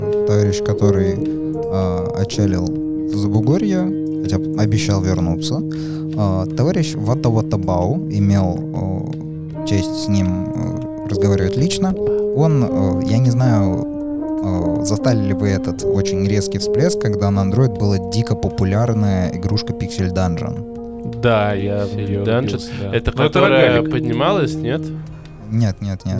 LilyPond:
\new Staff \with { instrumentName = "tuba" } { \time 4/4 \tempo 4 = 77 gis4 g8 dis8 ais4 dis4~ | dis1~ | dis1~ | dis16 dis'2 g4 gis8.~ |
gis16 c'4 d'4 dis'8 d'8 c'8.~ | c'16 g4 gis4 ais4.~ ais16~ | ais1~ | ais2 dis2 | }